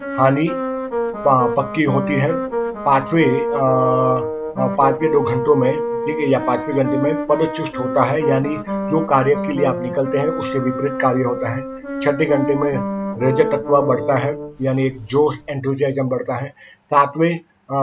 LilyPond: \new Staff \with { instrumentName = "bassoon" } { \time 4/4 \tempo 4 = 132 cis'4 c'4 ais8 gis8 ais8 gis8 | g4 c'8 ais8 gis4 ais4 | dis2 g8 dis8 ais4~ | ais2 dis'4 d'4 |
dis'4 c'4 ais8 gis8 g4 | gis8 g8 f4 c'2~ | c'2 cis'4 d'4 | g4 a4 d2 | }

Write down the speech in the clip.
हानि पक्की होती है। पाँचवें पाँचवें दो घंटों में, ठीक है, या पाँचवें घंटे में पदचुष्ट होता है। यानी जो कार्य के लिए आप निकलते हैं, उससे विपरीत कार्य होता है। छठे घंटे में रज तत्व बढ़ता है, यानी एक जोश एंथुजियाजम बढ़ता है। सातवें